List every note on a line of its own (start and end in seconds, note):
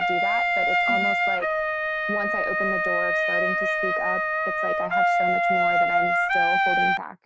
0.00 1.40 F5
1.40 4.89 D#5
4.90 6.29 F5
6.29 6.97 G5